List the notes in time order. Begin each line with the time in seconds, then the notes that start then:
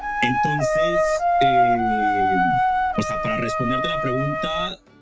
0.00 G#5
0.59 D#5
1.18 F5
1.76 F#5
2.93 D#5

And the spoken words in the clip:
Entonces, eh, o sea, para responderte la pregunta,